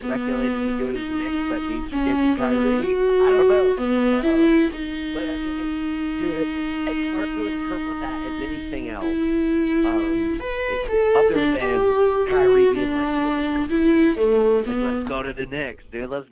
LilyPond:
\new Staff \with { instrumentName = "viola" } { \time 4/4 \tempo 4 = 127 b2 dis'2 | cis'4 b4 fis'2 | b4 e'4 dis'2~ | dis'1~ |
dis'2. e'4~ | e'2 b'4 a'4 | d'8 g'4. fis'4 d'4~ | d'4 e'4 a4 b4 | }